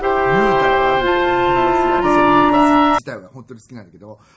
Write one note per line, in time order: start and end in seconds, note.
0.00 0.98 E4
0.00 1.00 G4
0.00 2.02 C5
0.00 1.02 G5
0.98 1.48 F4
0.98 2.52 F4
1.05 2.01 A5
1.54 2.03 E4
2.01 2.99 D4
2.01 2.52 D5
2.01 2.99 A#5
2.52 2.99 D4
2.52 2.99 E5